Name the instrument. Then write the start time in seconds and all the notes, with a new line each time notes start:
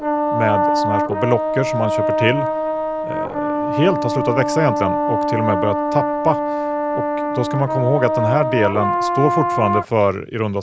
trombone
0.00 D4
1.11 D#4
3.32 D4
7.66 D#4
8.76 F4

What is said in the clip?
med sådana här små belocker som man köper till, Eh, helt har slutat växa egentligen och till och med börjat tappa och då ska man komma ihåg att den här delen står fortfarande för i runda